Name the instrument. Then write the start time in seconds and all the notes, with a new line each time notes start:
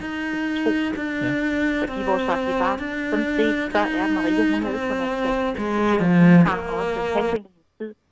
cello
0.00 D#4
0.95 D4
1.88 C4
2.78 D4
3.70 D#4
4.62 C4
5.57 G#3
5.99 F3
6.49 A#3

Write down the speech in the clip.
Jeg tro. Ja. Fordi vores arkivar, sådan set, så er Maria, hun er jo ikke kun ansat i Korsør, hun har også halvdelen af hendes tid,